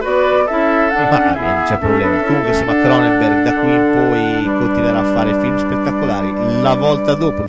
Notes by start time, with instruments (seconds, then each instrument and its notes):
0.00 bassoon B3, clarinet F#4, oboe B4, flute D5
0.45 bassoon C#4, clarinet E4, oboe A4, flute E5
0.90 clarinet D4, bassoon D4, flute F#5
1.15 clarinet C#4
1.33 clarinet B3, bassoon E4, oboe G#4, flute E5
1.80 bassoon A3, clarinet C#4, oboe A4
2.00 bassoon B3, clarinet D4
2.20 bassoon C#4, clarinet E4
2.42 bassoon A3, clarinet C#4
2.64 bassoon D4, clarinet D4, flute F#5
3.54 bassoon D3
4.43 bassoon G3, oboe B4, flute D5